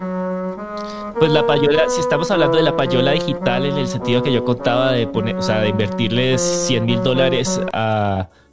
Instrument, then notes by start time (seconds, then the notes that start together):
bassoon
0.00 F#3
0.56 G#3
1.14 A#3
1.72 B3
2.30 E3
2.83 F3
3.40 F#3
3.98 B2
4.58 C#3
5.13 F#3
6.30 F3
6.86 F#3
7.12 F3
7.44 F#3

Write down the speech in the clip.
Pues la payola, si estamos hablando de la payola digital en el sentido que yo contaba de poner, o sea, de invertirles 100 mil dólares a,